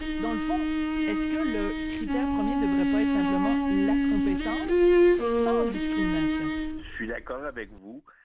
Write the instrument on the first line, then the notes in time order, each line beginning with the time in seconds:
viola
0.00 D#4
2.06 C#4
4.39 D#4
4.68 F4
5.19 A#3
5.74 D#4